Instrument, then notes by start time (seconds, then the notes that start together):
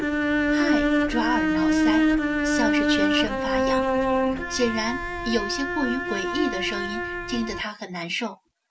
cello
0.00 D4
1.10 D#4
2.18 D4
3.27 C4
4.37 F4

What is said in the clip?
派抓耳挠腮，像是全身发痒。显然有些过于诡异的声音听得他很难受，